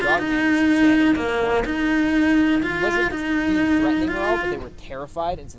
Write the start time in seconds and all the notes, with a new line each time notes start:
0.00 F4
0.18 D#4
1.15 A#3
1.65 D#4
2.62 F4
3.11 D#4
4.07 F4